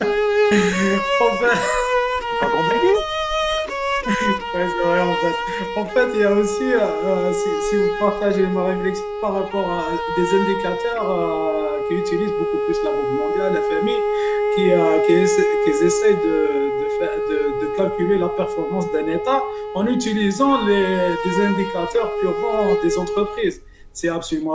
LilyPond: \new Staff \with { instrumentName = "violin" } { \time 4/4 \tempo 4 = 82 gis'4 cis''4 b'4 ais'4 | dis''4 cis''8 b'8 ais'2 | gis'1~ | gis'4 ais'2 gis'4~ |
gis'1~ | gis'1~ | gis'1 | ais'2 gis'2 | }